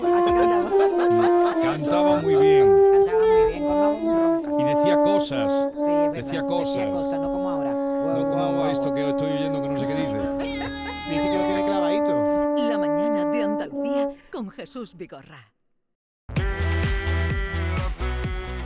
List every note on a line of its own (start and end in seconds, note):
0.02 0.68 F4
0.70 0.91 G4
0.91 1.52 F4
1.52 1.74 E4
1.79 2.22 D4
2.22 3.09 G4
3.09 3.53 A4
3.54 3.97 D4
3.97 4.41 E4
4.41 5.27 D4
5.27 5.71 C#4
5.72 6.16 D4
6.19 11.04 C#4
11.04 13.69 D4
13.70 14.14 C#4